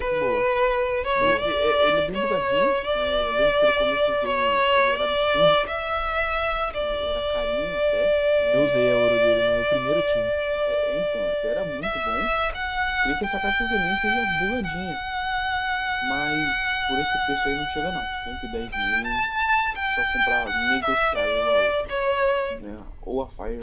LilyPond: \new Staff \with { instrumentName = "violin" } { \time 4/4 \tempo 4 = 85 b'4. cis''8 d''4 cis''4 | d''2 cis''4 d''4 | e''4. d''2~ d''8~ | d''1~ |
d''8. e''4 fis''4 g''4~ g''16~ | g''8. fis''2.~ fis''16~ | fis''2~ fis''8 g''8 a''4 | g''4 fis''8 e''8 d''4 cis''4 | }